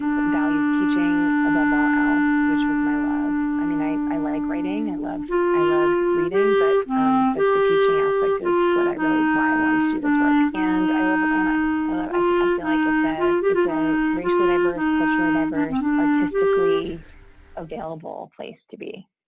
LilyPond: \new Staff \with { instrumentName = "clarinet" } { \time 4/4 \tempo 4 = 114 d'1~ | d'1~ | d'2 f'2 | g'4 c'4 g'2 |
f'4 dis'2 d'4 | dis'2. f'4 | dis'4 f'8 g'16 f'16 dis'4 f'4 | dis'4. d'16 c'16 d'4 g'4 | }